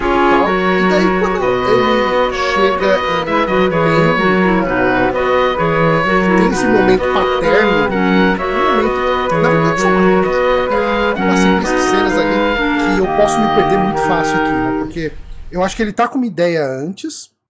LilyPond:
<<
  \new Staff \with { instrumentName = "oboe" } { \time 4/4 \tempo 4 = 129 cis''2. dis''4~ | dis''4 cis''4 dis''4 e''8 dis''8 | cis''2 b'4 dis''4 | cis''2 b'4 dis''4 |
f''4 fis''4 e''4 dis''4 | cis''2 dis''4 f''4 | fis''4 dis''4 f''2 | dis''2 ais'2 | }
  \new Staff \with { instrumentName = "flute" } { \time 4/4 gis'4 ais'2 b'4~ | b'4 cis''4 b'2~ | b'4 ais'4 fis'4 b'4~ | b'4 ais'4 fis'4 b'4~ |
b'4 ais'4 cis''4 b'4~ | b'4 ais'4 b'2 | ais'4 fis'4 b'4 ais'8 gis'8 | g'1 | }
  \new Staff \with { instrumentName = "clarinet" } { \time 4/4 f'4 fis'2.~ | fis'2. e'8 fis'8 | gis'4 fis'8 e'8 dis'4 fis'4 | gis'4 fis'8 e'8 dis'4 fis'4 |
gis'4 cis'4 fis'2 | gis'4 fis'2 gis'4 | cis'4 dis'2 d'4 | ais2 dis'2 | }
  \new Staff \with { instrumentName = "cello" } { \time 4/4 cis'4 fis2 b,4 | b4 ais4 b8 ais8 gis8 fis8 | e4 fis4 b,4 b4 | e4 fis4 b,4 b8 ais8 |
gis4 fis4 ais4 b4 | e4 fis4 b4 gis4 | fis4 b8 ais8 gis4 ais4 | dis1 | }
>>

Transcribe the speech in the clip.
e tal. E daí quando ele chega e, e tem. Uh, é, tem esse momento paterno e um momento. Na verdade, são uma, é, é uma sequência de cenas ali que eu posso me perder muito fácil aqui, né? Porque eu acho que ele tá com uma ideia antes,